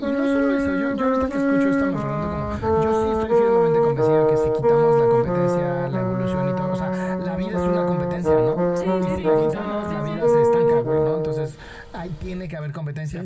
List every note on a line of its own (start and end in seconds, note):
0.00 0.97 C#4
0.97 1.28 C4
1.28 1.93 C#4
1.93 2.59 G#3
2.61 3.27 A3
3.28 3.94 A#3
3.96 4.61 D#3
4.61 5.25 A#3
5.25 5.91 F3
5.91 7.51 F#3
7.51 8.17 F3
8.23 8.55 D#3
8.55 8.84 F3
8.84 9.17 F#3
9.22 9.53 D#3
9.53 10.19 G#3
10.19 10.83 A#3
10.83 11.49 D#3